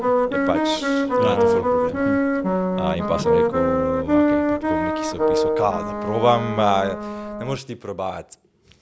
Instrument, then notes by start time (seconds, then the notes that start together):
bassoon
0.00 B3
0.30 C#4
0.52 D#4
0.80 C#4
1.09 B3
1.35 A#3
1.61 B3
1.92 C#4
2.43 F#3
2.97 G#3
3.23 A#3
3.50 C4
4.06 D4
4.61 D#4
5.17 D#3
5.68 G#3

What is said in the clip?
je pač Ja, ja, to ja. full problema. ne. Uh, in pa sem rekel, ok, pač bom nekaj se upisal, kao, da probam, uh, ne moreš ti probati